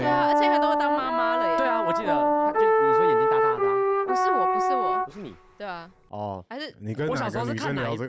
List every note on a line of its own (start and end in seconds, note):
0.00 1.02 D4
1.03 2.04 E4
2.04 2.54 D4
2.54 3.55 A4
3.57 4.07 G4
4.07 5.09 F#4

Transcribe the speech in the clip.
对啊，陈意涵都会当妈妈了耶。对啊，我记得他就你说眼睛大大的啊。不是我，不是我，不是你，对啊，哦，还是你跟哪个女生聊这？